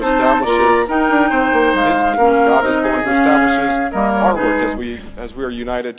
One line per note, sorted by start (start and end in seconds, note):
0.00 0.44 C4
0.00 0.44 D#4
0.00 0.42 C5
0.00 0.44 A5
0.42 0.87 A#3
0.42 0.86 F4
0.42 0.85 D5
0.42 0.87 A#5
0.86 2.16 D#4
0.86 1.09 D#4
0.86 1.29 A#4
0.86 1.75 G5
1.10 1.31 D4
1.29 1.52 C4
1.29 2.16 C5
1.52 1.74 A#3
1.74 2.16 G#3
1.74 2.62 F5
2.16 2.60 A#3
2.16 2.61 C#4
2.16 2.82 A#4
2.60 3.03 C4
2.60 3.04 D#4
2.60 3.05 D#5
2.82 3.90 G#4
3.05 3.91 C#4
3.05 3.92 C#4
3.05 3.91 F5
3.91 4.36 G3
3.91 4.34 A#3
3.91 4.34 A#4
3.91 4.12 D#5
4.13 4.34 C#5
4.34 4.80 G#3
4.34 4.77 D#4
4.34 4.78 G#4
4.34 4.78 B4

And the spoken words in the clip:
establishes uh, his kingdom. God is the one who establishes our work as we, as we are united